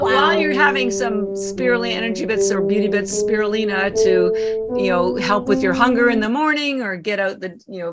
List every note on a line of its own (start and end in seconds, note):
0.00 1.56 G3
1.56 2.32 F#3
2.32 3.10 G3
3.10 3.88 G#3
3.92 4.69 A3
4.69 5.45 B3
5.45 6.23 C4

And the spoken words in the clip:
while you're having some spirulina energy bits or beauty bits spirulina to you know help with your hunger in the morning or get out the you know